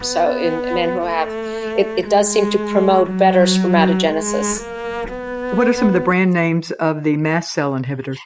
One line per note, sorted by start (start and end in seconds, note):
0.00 1.01 B3
1.01 2.03 A3
2.04 3.06 G#3
3.07 4.06 F#3
4.06 4.57 G#3
4.57 5.08 A#3
5.08 6.10 B3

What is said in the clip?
So in men who have, it, it does seem to promote better spermatogenesis. What are some of the brand names of the mast cell inhibitors?